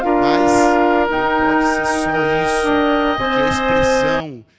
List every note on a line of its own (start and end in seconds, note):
0.00 1.09 D4
0.00 1.07 F4
0.00 2.12 A#4
0.00 1.05 F5
1.08 2.11 D#4
1.08 2.63 D#4
1.08 3.17 G5
2.11 3.16 A#4
2.11 4.20 D#5
2.63 3.16 D4
3.17 4.20 C4
3.17 4.20 C5
3.17 4.20 G#5